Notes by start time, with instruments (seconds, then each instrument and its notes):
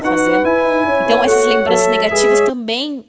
0.00 tuba D#4, trombone F#4, horn B4, trumpet F#5
0.43 tuba E4, trombone E4, trumpet G#5
0.63 tuba D#4
0.84 tuba C#4, horn C#5
1.06 tuba B3
1.23 tuba A3, trombone F#4, trumpet F#5
1.65 tuba F#3, trombone A4, trumpet E5
2.10 tuba G#3, trombone G#4, horn B4
2.30 horn C#5